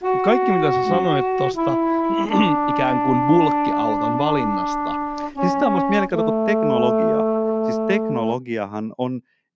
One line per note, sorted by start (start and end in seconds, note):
0.01 1.53 F#4
1.53 2.26 E4
2.26 5.30 D4
5.32 6.08 C#4
6.08 8.34 A3